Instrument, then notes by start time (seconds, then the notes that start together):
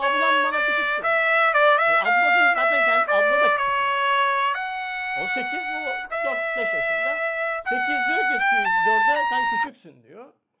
trumpet
0.01 C#5
0.51 D5
1.02 E5
1.53 D5
1.78 E5
2.04 F5
2.55 E5
3.07 D5
3.57 C#5
4.54 F#5
6.11 E5
7.65 F#5
8.39 G5
8.64 A5
9.15 A#5